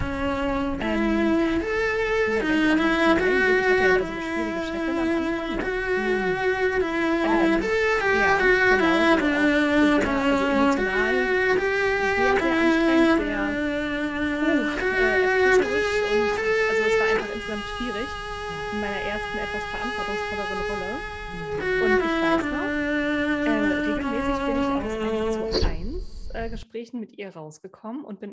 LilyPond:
\new Staff \with { instrumentName = "cello" } { \time 4/4 \tempo 4 = 75 cis'4 e'4 a'4 dis'8 e'8 | fis'4 e'2 fis'4~ | fis'8 e'4 a'8 g'8 fis'8 e'8 d'8~ | d'8 cis'4 fis'4 g'4 e'8~ |
e'8 d'2 fis'4 gis'8~ | gis'8 a'4 gis'2~ gis'8~ | gis'2. fis'8 e'8 | d'2 cis'4 a4 | }